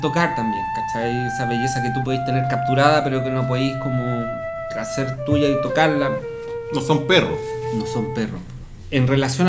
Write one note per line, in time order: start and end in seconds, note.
0.00 1.01 A5
1.01 2.04 G5
2.06 3.09 F5
3.09 5.16 E5
5.17 5.68 D5
5.68 6.20 C5
6.20 7.23 A#4
7.23 8.27 A4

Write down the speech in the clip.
tocar también, ¿cachai? Esa belleza que tú podéis tener capturada, pero que no podéis como hacer tuya y tocarla, No son perros. no son perros. En relación